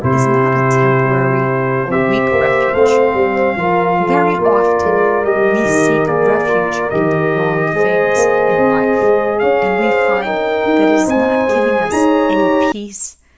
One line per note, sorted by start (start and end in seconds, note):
0.00 1.89 C3
0.00 1.87 E4
0.00 1.90 G4
0.00 1.91 C5
1.89 2.31 C4
1.89 2.74 G4
1.89 3.56 C5
1.89 2.74 E5
2.31 2.73 A#3
2.74 3.13 A3
2.74 3.58 C4
2.74 4.41 F5
3.13 3.55 G3
3.56 4.38 F3
3.56 5.24 F4
3.56 3.98 A#4
3.99 4.38 A4
4.38 4.80 A#3
4.38 7.71 A#4
4.38 5.24 D5
4.84 5.23 G#3
5.23 5.64 G3
5.23 6.07 G4
5.23 6.06 D#5
5.65 6.06 D#3
6.06 6.90 A#3
6.06 6.48 G#4
6.06 6.90 D5
6.48 6.90 F4
6.90 7.73 D#3
6.90 7.74 G4
6.90 9.39 D#5
7.73 8.15 G#3
7.73 10.24 G#4
7.73 9.40 C5
8.15 8.57 A#3
8.57 8.99 C4
9.01 9.42 G#3
9.39 10.64 C#4
9.39 9.79 C#5
9.39 10.21 F5
9.79 10.21 C5
10.21 11.49 D#4
10.21 11.04 A#4
10.21 11.05 G5
10.64 11.06 D#4
11.04 11.47 C4
11.04 11.87 C5
11.04 11.91 G#5
11.47 11.89 G#3
11.47 12.32 G#4
11.91 12.72 D#4
11.91 12.72 C#5
11.91 12.72 A#5
12.32 12.72 G4